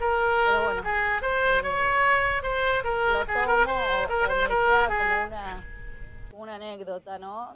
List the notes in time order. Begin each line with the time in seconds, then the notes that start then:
0.00 A#4
0.84 G#4
1.22 C5
1.63 C#5
2.42 C5
2.84 A#4
3.27 G#4
3.47 A#4
3.66 C5
4.09 A#4
4.28 C5
4.49 A#4
4.88 G#4